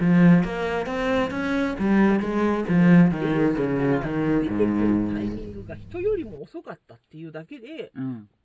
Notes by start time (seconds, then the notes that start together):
0.00 F3
0.44 A#3
0.86 C4
1.30 C#4
1.78 G3
2.20 G#3
2.68 F3
3.11 D#3
3.56 C#3
4.02 D#3
4.48 G#2